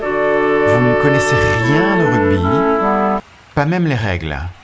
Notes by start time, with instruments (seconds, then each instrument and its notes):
0.00 bassoon D3, clarinet F#4, oboe A4, flute D5
1.59 bassoon A3, clarinet E4, flute C#5
1.99 clarinet D4, flute B4
2.39 clarinet C#4, oboe E4, flute A4
2.79 bassoon G3, clarinet B3